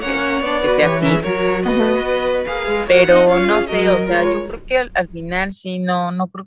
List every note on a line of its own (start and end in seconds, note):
0.00 0.41 A#3
0.00 0.44 C#4
0.00 0.61 C#5
0.00 0.41 F#5
0.41 0.81 B3
0.41 0.62 D4
0.41 0.82 D5
0.61 0.81 F#4
0.61 1.02 B4
0.81 1.22 E3
0.81 1.00 G4
0.81 1.01 C#5
1.00 1.21 C#4
1.00 1.11 A#4
1.00 1.22 E5
1.11 1.22 G#4
1.22 1.63 F#3
1.22 2.46 F#4
1.22 1.62 A#4
1.22 1.62 C#5
1.62 2.45 B3
1.62 2.85 B4
1.62 2.44 D#5
2.46 2.66 A#3
2.46 2.87 G#4
2.46 2.86 F5
2.66 2.86 G#3
2.85 3.07 A#3
2.85 3.06 F#4
2.85 3.05 C#5
2.85 3.27 F#5
3.06 3.27 C4
3.06 3.25 D#4
3.06 3.29 D#5
3.25 3.68 C#4
3.25 3.66 F4
3.25 3.47 C#5
3.25 3.66 F5
3.47 3.67 G#4
3.66 4.08 F#3
3.66 4.06 F#4
3.66 4.49 A#4
3.66 4.07 D#5
4.06 4.49 G#3
4.06 4.47 F4
4.06 4.52 C#5